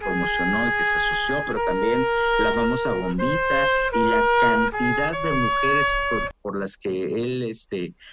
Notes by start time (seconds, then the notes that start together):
0.00 G#4
1.55 A#4
3.18 C5
3.92 A#4
4.72 G#4
5.11 C#5